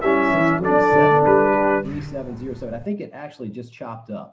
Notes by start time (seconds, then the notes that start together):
0.00 G3 C#4 E4 E5
0.30 E3
0.59 F#3 D4 A4 D5
0.92 D3
1.25 G3 B4
1.52 G4